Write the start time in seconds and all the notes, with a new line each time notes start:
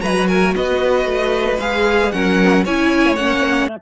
0.00 F#3 F#4 B4 A#5
0.27 A#4 G#5
0.55 B3 B4 D#5
1.05 A3
1.59 G#3 G#4 F5
2.11 F#3 C#4 A#4 F#5
2.64 C#4 E4 C#5 G#5
3.15 A#3 C#4 F#5